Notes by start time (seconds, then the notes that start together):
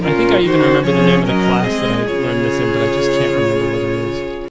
0.00 A#2 C#4 F4 A#4
0.40 D#3 D#4 F#4 C5
0.80 F3 C#4 G#4 C#5
1.24 F#3 A#4 D#5
1.62 C4 G#4
1.68 G#3
2.06 C#3 F4 C#5